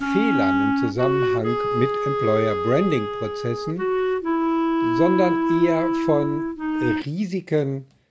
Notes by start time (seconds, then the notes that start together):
0.00 C#4
0.95 F#4
1.40 G#4
3.76 F#4
4.21 E4
6.55 D#4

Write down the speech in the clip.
Fehlern im Zusammenhang mit Employer Branding Prozessen, sondern eher von Risiken